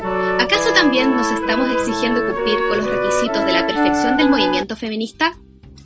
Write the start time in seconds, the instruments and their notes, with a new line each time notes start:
0.00 bassoon F#3, clarinet F#4, oboe A4, flute D5
0.49 bassoon E3, clarinet E4, oboe G#4
0.93 bassoon A3, oboe A4, flute C#5
1.41 bassoon G#3, flute B4, oboe B4
1.86 bassoon A3, oboe A4, flute C#5
2.34 bassoon A#3, clarinet F#4, oboe C#5
2.81 bassoon B3, oboe B4, flute D5
3.24 bassoon C#4, clarinet E4, oboe A4, flute E5
3.72 clarinet D4, bassoon D4, flute F#5
4.16 bassoon B3, oboe B4, flute G#5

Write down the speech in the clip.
¿Acaso también nos estamos exigiendo cumplir con los requisitos de la perfección del movimiento feminista?